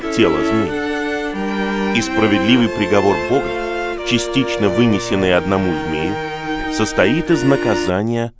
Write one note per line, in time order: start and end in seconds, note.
0.00 0.66 C#4
0.00 0.66 E4
0.00 1.34 A4
0.00 0.68 E5
0.66 1.32 D4
0.66 1.97 D4
0.66 1.34 F#5
1.33 1.99 G3
1.33 1.98 A#4
1.33 2.65 G5
1.97 2.47 C4
1.97 2.63 E4
1.97 3.96 C5
2.47 2.64 A#3
2.63 3.96 A3
2.63 5.27 F4
2.63 3.31 A5
3.31 3.97 F5
3.96 4.62 A#3
3.96 7.90 A#4
3.96 5.29 D5
4.63 5.27 A#2
5.27 6.59 D#3
5.27 7.25 D#4
5.27 7.29 G5
6.62 7.26 D#4
7.26 7.90 D4
7.26 7.90 F4
7.26 7.90 A#5